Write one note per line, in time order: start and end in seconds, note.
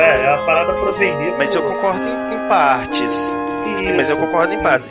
0.00 0.96 G#3
0.00 1.91 G#4
0.00 0.97 C5
0.00 0.95 C6
0.95 1.92 A#3
0.95 1.93 D5
0.95 1.90 A#5
1.91 2.87 C4
1.91 2.87 G4
1.91 2.87 D#5
1.91 3.81 G#5
2.87 3.82 D4
2.87 3.84 F4
2.87 4.76 A#4
3.82 4.76 D#4
3.82 4.32 D#4
3.82 4.76 G5
4.34 4.76 D4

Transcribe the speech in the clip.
É, é a parada pra vender. Mas pro- eu concordo em, em partes. Isso. Mas eu concordo em partes.